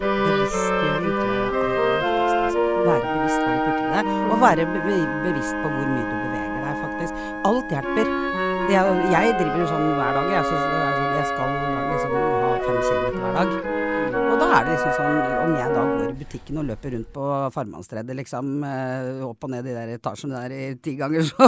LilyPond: <<
  \new Staff \with { instrumentName = "flute" } { \time 4/4 \tempo 4 = 119 d''2. dis''4 | f''4 d''4 g''2 | ais''4 gis''2.~ | gis''1~ |
gis''8 ais''4 fis''4. f''4~ | f''1 | fis''4 dis''4 cis''4 b'4 | cis''4 dis''2 cis''4 | }
  \new Staff \with { instrumentName = "oboe" } { \time 4/4 b'4 c''4 b'4 c''4~ | c''4 ais'2.~ | ais'4 c''2.~ | c''2.~ c''8 cis''8~ |
cis''4. c''4. cis''4~ | cis''1~ | cis''4 b'4 ais'4 gis'4 | fis'1 | }
  \new Staff \with { instrumentName = "clarinet" } { \time 4/4 g'4 a'4 g'2 | f'2 dis'2~ | dis'1~ | dis'2.~ dis'8 f'8~ |
f'8 fis'8 f'8 dis'4 gis'4.~ | gis'1 | fis'2~ fis'8 e'8 dis'4 | cis'4 b2 cis'4 | }
  \new Staff \with { instrumentName = "bassoon" } { \time 4/4 g4 fis4 g4 c'8 ais8 | a4 ais4 dis'2 | g4 gis2.~ | gis2.~ gis8 cis'8~ |
cis'8 fis4 gis2 cis8~ | cis2. cis'8 b8 | ais4 b4 fis4 gis4 | ais4 b2 ais4 | }
>>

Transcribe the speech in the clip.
bevisstgjøring tror jeg er det aller viktigste. Altså. Mm. Være bevisst hva du putter i deg, og være be bevisst på hvor mye du beveger deg, faktisk. Alt hjelper. Det er, jeg driver jo sånn hver dag. Jeg, så, så sånn, jeg skal liksom ha fem kilometer hver dag. Mm. Og da er det liksom sånn, om jeg da går i butikken og løper rundt på Farmannstredet, liksom, eh, opp og ned de der etasjene der i ti ganger, så